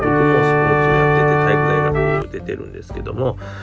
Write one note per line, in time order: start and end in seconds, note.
0.00 2.22 D3
0.00 1.94 F#4
0.00 2.21 A4
0.00 1.93 D5
1.94 2.22 G4
1.94 2.21 E5